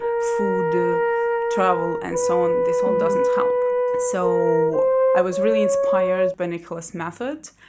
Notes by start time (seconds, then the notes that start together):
0.00 A#4
2.11 B4
4.21 A#4
4.72 C5
5.29 C#5